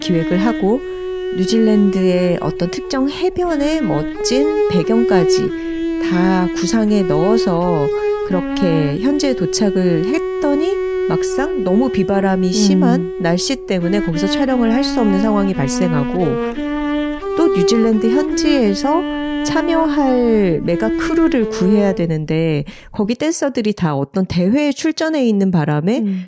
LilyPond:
\new Staff \with { instrumentName = "viola" } { \time 4/4 \tempo 4 = 87 dis'4 fis'2.~ | fis'4 dis'4 gis'4 fis'4 | e'2 fis'4 gis'4 | cis'4 fis'2.~ |
fis'1 | e'8 d'8 cis'4. b4 ais8 | d'4 g'4 fis'8 e'8 d'4~ | d'2 e'4 a4 | }